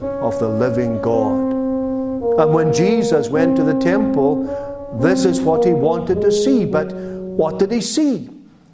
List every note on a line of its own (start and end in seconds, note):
0.01 1.11 C#4
1.11 2.21 C4
2.21 3.32 A#3
3.33 4.44 C4
4.44 4.98 C#4
4.98 5.52 C4
5.52 6.08 A#3
6.14 6.69 G#3
6.69 7.76 F#3